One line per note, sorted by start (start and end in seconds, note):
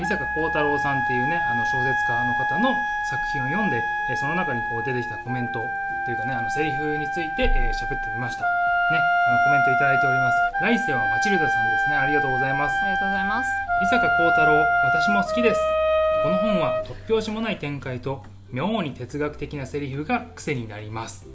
0.00 5.25 G#5
5.25 8.40 G5
8.40 10.50 F5
10.52 13.67 G5
13.67 15.25 F5
15.25 16.83 D#5